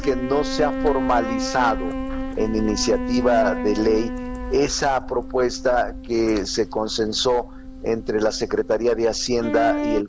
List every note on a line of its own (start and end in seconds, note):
0.00 2.35 C4
2.36 4.71 B3
4.71 9.42 C4
9.42 10.01 D4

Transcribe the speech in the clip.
que no se ha formalizado en iniciativa de ley esa propuesta que se consensó entre la Secretaría de Hacienda y el